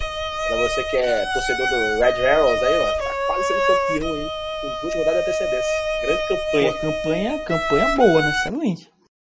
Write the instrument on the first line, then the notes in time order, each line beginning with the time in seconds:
violin
0.00 D#5
1.02 F#5
2.02 D#5
3.00 C#5
4.01 D#5
7.49 E5
8.00 F#5